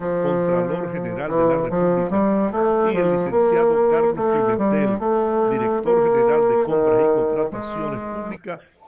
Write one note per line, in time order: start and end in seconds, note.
0.00 1.22 F3
1.27 1.69 E3
1.69 2.09 F3
2.09 2.51 G3
2.52 2.92 A3
2.92 3.31 F3
3.31 4.14 A#3
4.16 4.57 A3
4.57 4.99 G3
4.99 5.82 A3
5.84 6.67 A#3
6.67 7.50 D#3
7.51 8.34 G#3